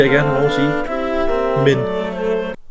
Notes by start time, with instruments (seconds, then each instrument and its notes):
0.00 bassoon A3, cello C4, horn A4
0.06 clarinet F5
0.43 bassoon B3, cello D4
0.86 bassoon C4, cello E4, horn G4, clarinet E5
1.26 bassoon A#3, cello C4
1.69 bassoon F#3, cello A3, horn A4, clarinet D5
2.12 clarinet C5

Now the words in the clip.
jeg gerne have lov at sige. Men